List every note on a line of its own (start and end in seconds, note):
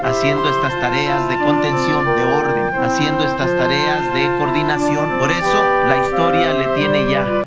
0.00 0.69 E4
0.00 0.67 G4
0.00 1.36 C5
0.00 0.36 E5
0.36 0.68 C6
0.68 1.04 F4
0.68 2.72 F4
0.68 2.03 A5
1.04 1.38 E4
1.38 1.70 D4
1.38 2.72 D5
1.70 2.04 C4
2.04 2.71 A#3
2.04 3.39 G5
2.72 3.40 C4
2.72 3.39 E4
2.72 4.72 C5
3.39 4.06 F3
3.39 5.40 F4
3.39 5.40 A5
4.06 4.40 F4
4.41 4.74 E4
4.72 5.08 D4
4.72 6.41 D5
5.08 5.42 C4
5.40 6.10 B3
5.40 7.25 G4
5.40 6.08 G5
6.10 6.77 C4
6.10 6.45 F5
6.45 7.12 C5
6.45 6.76 E5
6.76 7.44 G3
6.76 7.44 D5
7.13 7.44 B4
7.25 7.42 F4